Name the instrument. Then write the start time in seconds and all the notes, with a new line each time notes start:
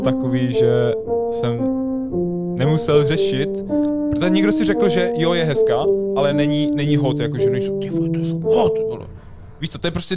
tuba
0.00 C4
0.52 A3
1.06 A#3
1.58 C4
2.11 F3
2.61 A#3
2.92 A3
3.14 G3
3.68 D4
4.21 D#4
4.73 A#3
5.53 A3
5.82 G3
6.30 D4
6.83 D3
7.37 G3
7.90 E3
8.43 A3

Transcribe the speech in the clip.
takový, že jsem nemusel řešit, protože někdo si řekl, že jo, je hezká, ale není, není hot, jakože nejsou, ty vole, to jsou hot, vole. Víš to, to, je prostě